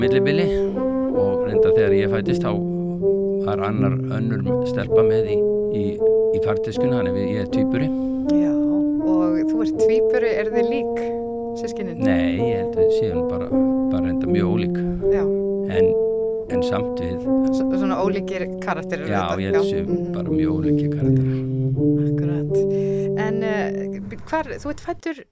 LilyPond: \new Staff \with { instrumentName = "tuba" } { \time 4/4 \tempo 4 = 80 g4 c'8 b8 a8 g8 f4 | g4 c4 b8 a8 gis4 | a4 b4 c'4 d'4 | dis'4 a4 ais2 |
c'8 ais8 a8 b8 c'4 f4 | g4 a4 b4 c'4 | fis2 g8 f8 dis8 d8 | c4 d4 g2 | }